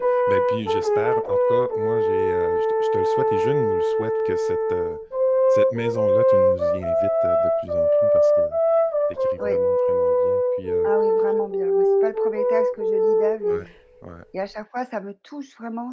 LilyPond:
\new Staff \with { instrumentName = "horn" } { \time 4/4 \tempo 4 = 141 b'4. a'8 gis'8 a'8 b'4 | a'1~ | a'1 | c''4. ais'8 c''4. d''8 |
e''2 d''2 | e''4 d''8 c''8 b'2~ | b'4 a'2 g'4~ | g'8 a'8 b'4 a'4. gis'8 | }